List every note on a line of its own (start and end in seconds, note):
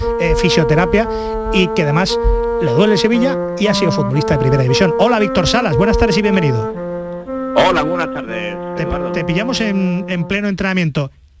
0.00 1.02 A#3
1.02 2.05 A3
2.07 3.11 A#3
3.11 3.63 F3
3.63 4.12 G3
4.12 4.64 A3
4.66 5.16 A#3
5.16 5.68 C4
5.69 6.21 A#3
6.21 6.72 A3
6.73 7.24 F3
7.24 8.26 C4
8.26 10.33 F3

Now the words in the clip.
eh, fisioterapia y que además le duele Sevilla y ha sido futbolista de primera división. Hola Víctor Salas, buenas tardes y bienvenido. Hola, buenas tardes, Eduardo. Te, pillamos en, pleno entrenamiento.